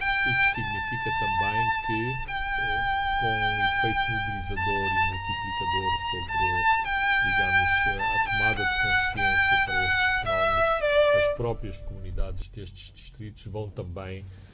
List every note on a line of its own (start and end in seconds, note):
0.00 0.54 G5
0.54 2.25 A5
2.27 4.56 G5
4.56 5.13 A5
5.13 6.27 A#5
6.28 6.84 A5
6.84 7.98 G5
7.98 8.26 A5
8.26 8.55 G5
8.56 9.14 F#5
9.16 9.67 G5
9.67 10.24 F#5
10.25 10.81 E5
10.81 11.38 D5